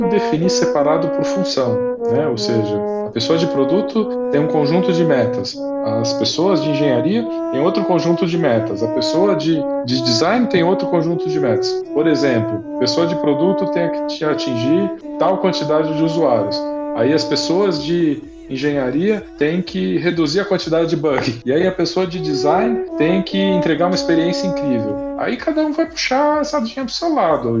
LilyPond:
\new Staff \with { instrumentName = "horn" } { \time 4/4 \tempo 4 = 76 ais8 b8 cis'4 b8 ais8 gis4 | cis'4 b2 cis'4 | dis'4 e'4. fis'16 e'16 dis'4 | cis'8 e'8 cis'4 fis'4 e'4 |
d'2 e'4 d'4~ | d'2. e'4~ | e'1 | fis'4 e'8 d'8 cis'2 | }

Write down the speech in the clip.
definir separado por função, né? Ou seja, a pessoa de produto tem um conjunto de metas, as pessoas de engenharia têm outro conjunto de metas. A pessoa de, de design tem outro conjunto de metas. Por exemplo, pessoa de produto tem que atingir tal quantidade de usuários. Aí as pessoas de engenharia tem que reduzir a quantidade de bug. E aí a pessoa de design tem que entregar uma experiência incrível. Aí cada um vai puxar essa sardinha pro seu lado.